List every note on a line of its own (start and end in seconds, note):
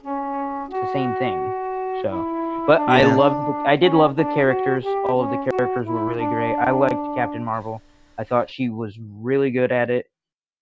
0.00 0.68 C#4
0.68 2.05 F#4
2.06 2.72 E4
2.72 3.75 D4
3.77 4.12 C#4
4.13 4.45 D4
4.45 4.79 F#4
4.80 5.14 G4
5.14 5.47 C#4
5.47 5.81 F#4
5.82 6.15 E4
6.15 7.52 D4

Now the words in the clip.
it's the same thing. So but yeah. I loved the, I did love the characters. All of the characters were really great. I liked Captain Marvel. I thought she was really good at it.